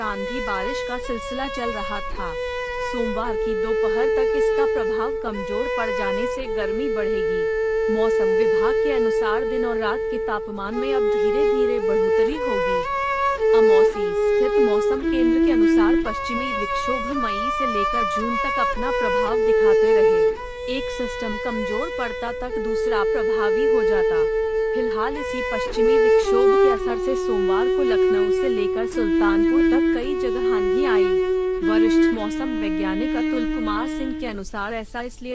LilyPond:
\new Staff \with { instrumentName = "viola" } { \time 4/4 \tempo 4 = 56 b'4 cis''4 b'4 a'4~ | a'4 b'4 a'2~ | a'2 gis'4 a'8 b'8 | cis''8 a'8 gis'4 e'4 cis''4 |
d''4 cis''8 b'8 a'4 b'4~ | b'4 a'2~ a'8 b'8 | a'8 g'8 fis'2 e'4 | fis'4. e'8 dis'2 | }